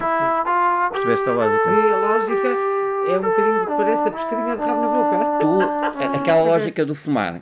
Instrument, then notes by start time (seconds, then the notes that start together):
trombone
0.00 E4
0.45 F4
0.93 G4
1.40 A4
2.28 G4
3.22 A4
3.67 D4
4.12 E4
4.58 D4
5.93 C#4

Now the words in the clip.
Hum. Percebeste a lógica? Percebi a lógica. É um bocadinho, parece a pescadinha de rabo na boca. Tu, aquela lógica do fumar.